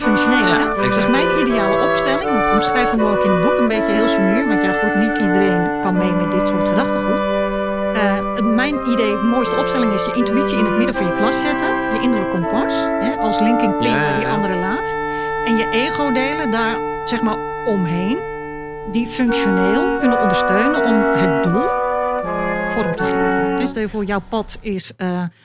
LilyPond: <<
  \new Staff \with { instrumentName = "flute" } { \time 4/4 \tempo 4 = 81 d''2 e''4 fis''4 | d''4 e''4 fis''2 | d''2.~ d''8. dis''16~ | dis''16 d''2~ d''8 c''4~ c''16~ |
c''8. e''4 f''8. fis''4.~ | fis''1~ | fis''2. d''4 | e''4 d''4. cis''16 b'16 a'4 | }
  \new Staff \with { instrumentName = "oboe" } { \time 4/4 fis'4 b'4 cis''4 d''8 cis''8 | b'4 a'2. | b'2.~ b'8. c''16~ | c''4.~ c''16 b'4 g'4~ g'16~ |
g'8. a'2.~ a'16~ | a'1~ | a'2 fis'2~ | fis'2 gis'4 fis'4 | }
  \new Staff \with { instrumentName = "clarinet" } { \time 4/4 d'4 g'2 a'4 | fis'4 e'4 d'2~ | d'4.~ d'16 g'2~ g'16~ | g'8. a'4 g'8 f'8 e'4~ e'16~ |
e'4.~ e'16 d'2~ d'16~ | d'1~ | d'2 cis'4 b4 | cis'4 b4 gis4 cis'4 | }
  \new Staff \with { instrumentName = "bassoon" } { \time 4/4 b8 a8 g8 f8 e4 d4 | b4 cis'4 d'4 d4 | g2.~ g8. c'16~ | c'8. f4 g4 c4~ c16~ |
c8. cis'4 d'2 d16~ | d1~ | d2 ais4 b4 | ais4 b4 f4 fis4 | }
>>